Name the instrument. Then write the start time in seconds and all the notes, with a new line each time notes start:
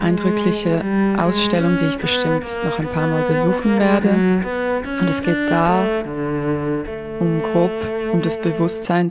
cello
0.00 G#3
0.81 G3
1.22 G#3
1.58 C#4
2.02 B3
2.42 A#3
2.83 B3
3.62 A#3
3.81 G#3
4.02 F#3
4.43 B3
4.84 C#4
5.23 D4
5.67 A3
6.04 D3
6.86 A3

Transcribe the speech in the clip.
eindrückliche Ausstellung, die ich bestimmt noch ein paar Mal besuchen werde. Und es geht da um grob um das Bewusstsein